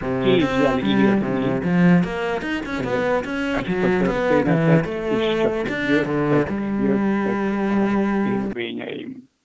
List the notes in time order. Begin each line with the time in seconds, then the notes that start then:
0.01 C3
0.40 C4
0.82 G3
1.21 C3
1.63 F3
2.03 A#3
2.41 D#4
2.65 C#4
2.83 B3
3.24 C#4
3.67 F#3
4.05 B3
4.46 E3
4.84 A3
5.68 D4
6.05 D3
6.48 G3